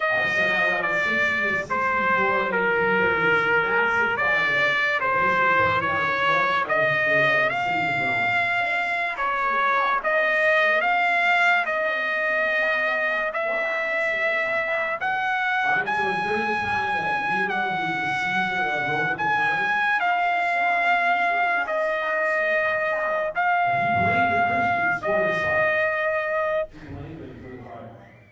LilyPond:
\new Staff \with { instrumentName = "trumpet" } { \time 4/4 \tempo 4 = 72 dis''4 d''4 c''4 ais'4~ | ais'4 d''4 c''4 cis''4 | dis''4 f''2 cis''4 | dis''4 f''4 dis''2 |
e''2 fis''4 gis''4~ | gis''4 fis''2 gis''4 | f''2 dis''2 | f''2 dis''2 | }